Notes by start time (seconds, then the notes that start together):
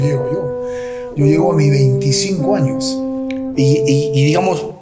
0.00 B3
1.18 G3
2.37 C4
3.55 A3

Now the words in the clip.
llego yo. Yo llego a mis 25 años. Y, digamos,